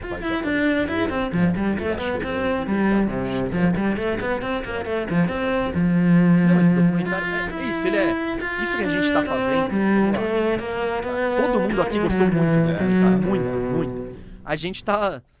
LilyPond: \new Staff \with { instrumentName = "cello" } { \time 4/4 \tempo 4 = 136 f'8 e'8 d'4 e'8 c'8 f8 g8 | a8 b8 c'4 g4 c4 | f8 g8 a8 b8 c'8 ais8 a8 f8 | c'4 f2. |
f'4 e'2 f'4 | d'4 c'4 g4 a4 | ais4 b4. ais8 gis8 fis8 | e4 fis4 b,2 | }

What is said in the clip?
o pai já faleceu, É. ele lá chorando, deitado no chão, umas coisas muito fortes, assim, maravilhosas mesmo. Não, esse documentário é, é isso, ele é. Isso que a gente tá fazendo, vamos lá. é, tá- todo mundo aqui gostou muito do É, documentário, exato, muito, exato, muito. A gente tá